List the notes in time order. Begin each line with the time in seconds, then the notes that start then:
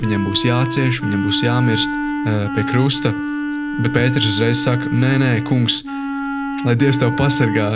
0.00 E4
0.98 D4
2.41 C#4
2.90 D4
5.83 C#4
6.76 D4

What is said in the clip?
viņam būs jācieš, viņam būs jāmirst uh, pie krusta. Bet Pēters uzreiz saka, nē, nē, kungs, lai Dievs tev pasargā,